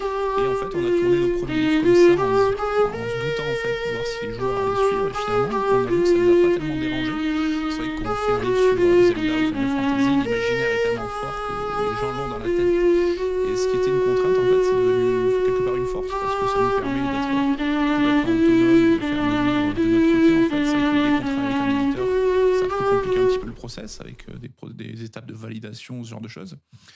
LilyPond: \new Staff \with { instrumentName = "viola" } { \time 4/4 \tempo 4 = 82 g'4 f'4 dis'8 f'8 g'8 gis'8 | ais'2 g'4 gis'8 g'8 | f'4 dis'2 gis'8 fis'8 | f'8 dis'8 cis'4 ais'4 gis'4~ |
gis'4 f'4 fis'2~ | fis'2 g'4 cis'4 | d'4 e'4 d'4 e'4 | d'4 cis'4 fis'4 g'8 fis'8 | }